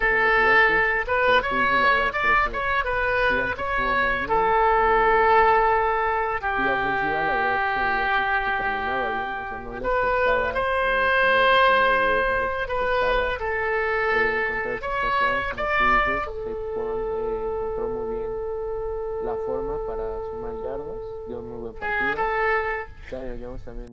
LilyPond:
\new Staff \with { instrumentName = "oboe" } { \time 4/4 \tempo 4 = 84 a'4. b'8 cis''4 d''8 cis''8 | b'4 cis''4 a'2~ | a'4 g'2.~ | g'4.~ g'16 b'4 c''4~ c''16~ |
c''4.~ c''16 b'4 a'4~ a'16~ | a'8. cis''4 d''4 a'4~ a'16~ | a'1~ | a'2~ a'8 gis'8 a'4 | }